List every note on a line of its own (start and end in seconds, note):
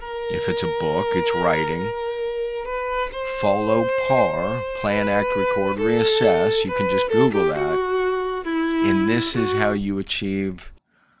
0.00 2.65 A#4
2.65 3.09 B4
3.12 4.88 C5
4.88 5.77 B4
5.78 6.66 A4
6.67 7.09 B4
7.09 7.31 A4
7.32 7.55 G4
7.56 8.44 F#4
8.44 9.33 E4
9.34 9.78 F#4